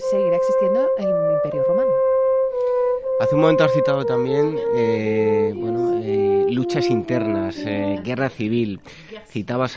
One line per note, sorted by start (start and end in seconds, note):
0.00 1.01 C5
1.01 1.51 D5
1.51 2.51 C5
2.51 3.01 B4
3.03 4.01 C5
4.01 4.26 A#4
4.26 4.50 A4
4.50 5.01 A#4
5.02 5.53 A4
5.54 6.03 F4
6.03 6.54 G4
6.56 7.04 F4
7.04 7.54 E4
7.55 8.06 D4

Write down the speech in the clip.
seguirá existiendo el imperio romano. Hace un momento has citado también eh, bueno, eh, luchas internas, eh, guerra civil. Citabas